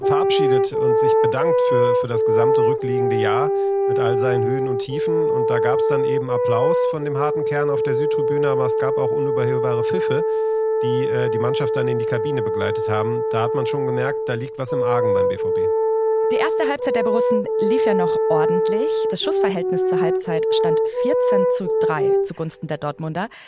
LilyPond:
\new Staff \with { instrumentName = "horn" } { \time 4/4 \tempo 4 = 86 g'4 a'4 b'4 a'4 | g'2. a'4~ | a'4 b'4 a'2~ | a'1~ |
a'1~ | a'4 b'4 a'2 | b'4 a'2~ a'8 g'8 | fis'4 a'4 b'4 a'8 g'8 | }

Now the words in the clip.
verabschiedet und sich bedankt für, für das gesamte rückliegende Jahr mit all seinen Höhen und Tiefen. Und da gab es dann eben Applaus von dem harten Kern auf der Südtribüne, aber es gab auch unüberhörbare Pfiffe die äh, die Mannschaft dann in die Kabine begleitet haben. Da hat man schon gemerkt, da liegt was im Argen beim BVB. Die erste Halbzeit der Borussen lief ja noch ordentlich. Das Schussverhältnis zur Halbzeit stand 14 zu 3 zugunsten der Dortmunder.